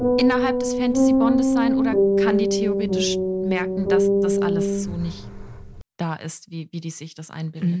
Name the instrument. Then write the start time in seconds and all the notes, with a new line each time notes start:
tuba
0.00 B3
0.93 C4
1.91 G3
2.87 F#3
3.84 G3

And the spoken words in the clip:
innerhalb des Fantasy-Bondes sein oder kann die theoretisch merken, dass das alles so nicht da ist, wie, wie die sich das einbildet.